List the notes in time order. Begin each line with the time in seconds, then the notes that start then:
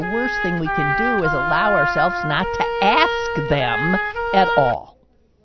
0.00 G#4
0.64 G4
1.22 F4
2.40 A#4
3.58 G#4
4.14 A#4